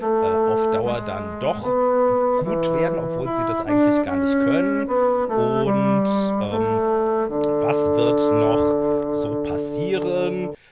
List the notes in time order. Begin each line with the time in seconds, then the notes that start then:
0.00 A3
0.85 G#3
1.62 B3
2.43 E3
3.24 E4
3.67 D4
4.05 C#4
4.87 B3
5.28 A3
5.65 G3
6.50 A3
7.28 D3